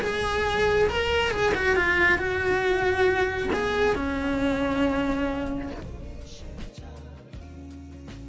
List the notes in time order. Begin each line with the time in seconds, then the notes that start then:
0.00 G#4
0.88 A#4
1.30 G#4
1.54 F#4
1.76 F4
2.18 F#4
3.53 G#4
3.95 C#4